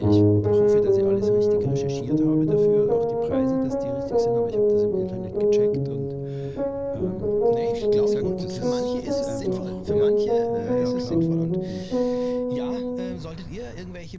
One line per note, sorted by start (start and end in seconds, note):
0.01 0.42 G#2
0.43 0.84 G#3
0.84 1.20 G3
1.20 1.61 G#3
1.64 2.05 C#3
2.08 2.47 D#3
2.47 2.88 G#3
2.88 3.29 A#3
3.30 3.69 C4
3.69 4.10 C#4
4.11 4.51 A#3
4.51 4.91 G#3
4.91 5.32 F#3
5.35 5.73 G#3
5.73 6.55 C#3
6.56 6.97 C#4
7.00 7.20 F#3
7.21 7.40 G#3
7.40 7.80 A#3
7.80 8.21 G#3
8.22 8.61 F#3
8.61 9.02 B3
9.06 9.43 C#4
9.43 9.84 F#3
9.87 10.27 G#3
10.27 10.67 A#3
10.67 11.08 B3
11.09 11.49 E3
11.49 11.90 F#3
11.91 13.14 B3